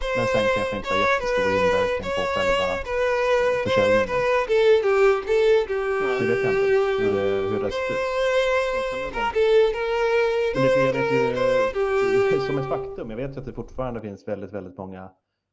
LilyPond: \new Staff \with { instrumentName = "violin" } { \time 4/4 \tempo 4 = 148 c''2 cis''4 b'4~ | b'4 cis''2 b'4~ | b'4 c''4 b'4 a'4 | g'4 a'4 g'2~ |
g'2. c''4~ | c''2~ c''8 ais'8 a'4 | ais'2 c''4 ais'4 | c''4 g'2. | }